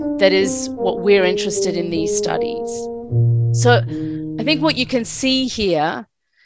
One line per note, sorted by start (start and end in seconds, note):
0.00 0.38 D4
0.41 0.77 C4
0.77 1.15 A#3
1.16 1.53 G#3
1.53 1.92 G3
1.95 2.31 G#3
2.31 3.08 A#3
3.10 3.86 A#2
3.86 4.63 D#3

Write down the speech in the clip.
That is what we're interested in these studies. So I think what you can see here,